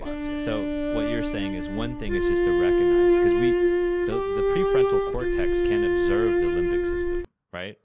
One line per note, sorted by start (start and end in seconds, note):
0.04 2.08 D4
2.08 4.10 F4
4.10 5.13 G4
5.20 7.25 F4